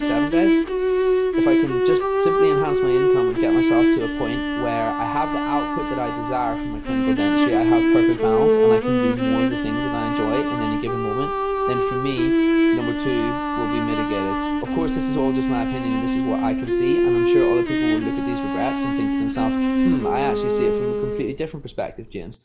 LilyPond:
\new Staff \with { instrumentName = "viola" } { \time 4/4 \tempo 4 = 90 d'8 e'8 fis'4 e'8 fis'8 g'4 | fis'4 e'4 d'2~ | d'2~ d'16 c'8 d'8 e'8.~ | e'16 a4 b8 c'8 d'4.~ d'16~ |
d'16 g'2 e'4 d'8.~ | d'2 c'2~ | c'4 f'4. dis'8 cis'4~ | cis'4 c'4 gis2 | }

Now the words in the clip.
seven days? if I can just simply enhance my income and get myself to a point where I have the output that I desire from my clinical dentistry, I have perfect balance and I can do more of the things that I enjoy in any given moment, then for me, number two will be mitigated. Of course, this is all just my opinion and this is what I can see. And I'm sure other people will look at these regrets and think to themselves, hmm, I actually see it from a completely different perspective, James.